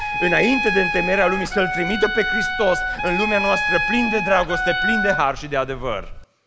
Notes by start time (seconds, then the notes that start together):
0.00 G#5
1.50 F#5
2.98 G#5
4.48 F#5